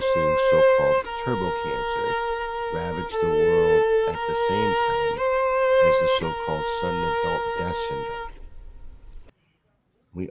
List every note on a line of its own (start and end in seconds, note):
0.00 1.03 C5
1.04 3.10 A#4
3.10 4.14 A4
4.14 5.17 A#4
5.17 6.20 C5
6.22 8.29 A#4